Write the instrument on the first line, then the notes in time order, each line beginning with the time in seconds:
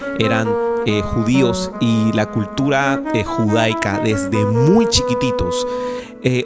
bassoon
0.00 C#4
0.21 C4
0.44 A#3
0.87 G#3
1.32 F#3
1.71 G#3
2.79 C#4
3.04 D#4
3.25 E4
3.46 D#4
3.68 E4
3.91 D#4
4.09 C#4
4.31 B3
4.52 A#3
4.93 B3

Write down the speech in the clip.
eran eh, judíos y la cultura eh, judaica desde muy chiquititos. Eh,